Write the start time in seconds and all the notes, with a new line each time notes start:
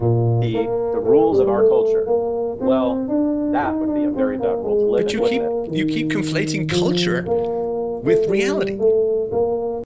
0.00 A#2
0.54 A#3
1.04 A3
1.31 G3
1.56 A3
2.06 A#3
2.60 C4
3.08 D4
3.63 D#4
3.87 D4
4.16 C4
4.39 A#3
4.63 G#3
5.17 A#3
5.67 D#3
6.71 F3
7.26 A#3
8.05 A3
8.27 G3
8.78 A3
9.31 A#3